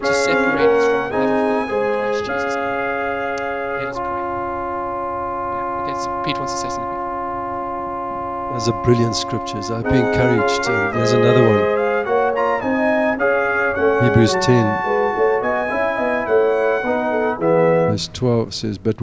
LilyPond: <<
  \new Staff \with { instrumentName = "trumpet" } { \time 4/4 \tempo 4 = 107 f''4 fis''4 gis''2 | f''2. gis''4~ | gis''1~ | gis''1~ |
gis''4. fis''4 f''4 dis''8~ | dis''4 f''8 fis''8 ais''8 gis''4 f''8~ | f''8 fis''4 a''2 gis''8~ | gis''4 fis''2 e''4 | }
  \new Staff \with { instrumentName = "horn" } { \time 4/4 gis'4 ais'4 gis'4 c''4 | cis''1~ | cis''1~ | cis''1~ |
cis''4. gis'4. ais'8 c''8~ | c''4. cis''4 dis''4 cis''8~ | cis''2~ cis''8 b'8 cis''8 dis''8 | e''8 dis''8 cis''4 b'8 a'8 gis'4 | }
  \new Staff \with { instrumentName = "trombone" } { \time 4/4 cis'2 dis'4 gis'4~ | gis'2. f'4~ | f'1~ | f'1~ |
f'4. dis'4 f'8 g'8 gis'8~ | gis'4. fis'8 f'8 dis'4 gis'8~ | gis'8 cis'4 fis'2~ fis'8 | e'2 dis'4 b4 | }
  \new Staff \with { instrumentName = "tuba" } { \time 4/4 cis'8 c'8 ais4 c'4 gis4 | cis'1~ | cis'1~ | cis'1~ |
cis'4. c'4 cis'4 gis8~ | gis4. ais4 c'4 cis'8~ | cis'8 a8 gis8 fis4 gis8 a8 b8 | cis'8 b8 a4 b4 e4 | }
>>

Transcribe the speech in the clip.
to separate us from the love of God in Christ Jesus our Lord. Let us pray. Yeah, okay, so Pete wants to say something quickly. Those are brilliant scriptures. I've been encouraged. And here's another one Hebrews 10, verse 12 says, But